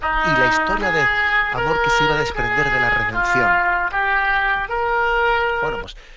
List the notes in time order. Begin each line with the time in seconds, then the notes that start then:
0.02 D#4
0.81 G#4
1.56 A#4
2.34 G#4
3.12 F4
3.91 G4
4.69 A#4